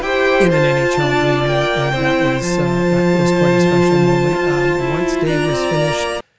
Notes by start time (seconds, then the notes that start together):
0.00 E4 G4 C5 G5
0.49 F4 A5
0.97 D4 D5
1.46 A#3 G5
1.91 C4 E4 C5
2.40 F3 F4 A5
4.34 F4
4.79 E4
5.26 D4 D5 A#5
5.51 C4
5.74 A#3